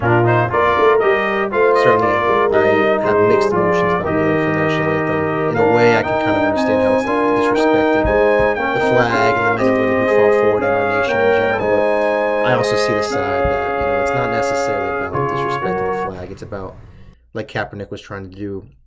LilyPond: <<
  \new Staff \with { instrumentName = "trumpet" } { \time 4/4 \tempo 4 = 119 ais'8 c''8 d''4 dis''4 f''8 dis''8 | d''4 dis''4 c''4 d''4 | dis''2. f''4 | g''4 gis''2 g''4 |
gis''4 g''4 f''4 dis''4~ | dis''4 f''4 g''4 gis''4~ | gis''4 dis''4 f''2~ | f''2 cis''2 | }
  \new Staff \with { instrumentName = "horn" } { \time 4/4 f'4 ais'2 c''4 | ais'2 gis'2 | ais'1~ | ais'4 c''4 ais'2 |
c''4 ais'4 gis'8 ais'8 c''4~ | c''4 cis''2 c''4~ | c''2 cis''2~ | cis''2 gis'4 ais'4 | }
  \new Staff \with { instrumentName = "trombone" } { \time 4/4 d'8 dis'8 f'4 g'4 f'4~ | f'4 dis'2 f'4 | g'2. d'4 | dis'2 f'4 dis'4~ |
dis'4 cis'8 dis'8 f'4 g'4 | gis'2 ais'4 dis'4~ | dis'4 gis'2.~ | gis'2 f'4 fis'4 | }
  \new Staff \with { instrumentName = "tuba" } { \time 4/4 ais,4 ais8 a8 g4 a4 | ais8 gis8 g4 gis8 g8 f4 | dis2. ais4 | dis'8 d'8 c'4 d'4 dis'4 |
gis4 ais8 c'8 cis'4 c'4 | gis4 cis'4 ais4 gis4~ | gis2 cis'2~ | cis'2 cis4 fis4 | }
>>